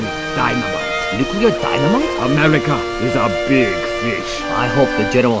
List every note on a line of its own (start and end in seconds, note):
0.00 0.80 D#3
0.00 1.19 A#4
0.00 1.58 D#5
0.00 0.78 G5
0.78 4.39 A#3
0.78 1.18 F5
1.19 4.37 F4
1.19 1.58 D#5
1.58 1.98 A#4
1.58 1.98 D5
1.99 2.19 C5
1.99 2.40 D#5
2.21 5.19 D5
2.40 4.40 F5
4.37 5.19 B3
4.37 5.17 D4
4.37 5.19 G5